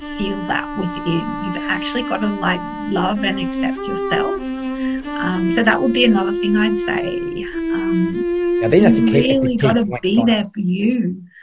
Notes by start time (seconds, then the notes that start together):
0.00 D4
3.15 C4
3.76 G4
4.38 C4
5.04 D4
5.32 E4
5.64 F4
7.53 E4
8.12 F4
8.74 E4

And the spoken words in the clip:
feel that within. You've actually got to like love and accept yourself. Um, so that would be another thing I'd say. Um, I think that's a key. Really got to be there for you.